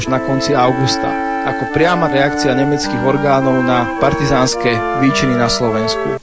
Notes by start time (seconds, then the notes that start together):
0.00 C4 E4 A4 E5
0.59 C#4 G5
1.68 D4 F#5
2.26 D3
2.81 G3 A#4 G5
3.37 C4 E4 C5
3.94 A#3 C#5
4.50 F4 D5 F5
4.75 A3
5.05 G3 A#4 E5
5.61 A3 A4 C#5
5.92 G4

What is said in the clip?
už na konci augusta ako priama reakcia nemeckých orgánov na partizánske výčiny na Slovensku.